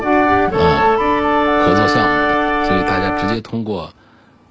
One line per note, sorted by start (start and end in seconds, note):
0.00 0.50 D4
0.00 0.26 F#4
0.00 0.48 D5
0.00 0.50 F#5
0.27 0.50 G4
0.50 0.98 A3
0.50 3.37 A4
0.50 0.98 C#5
0.50 0.96 A5
0.96 3.37 D4
0.96 3.37 D5
0.96 1.20 B5
1.22 1.44 A5
1.44 3.36 F#5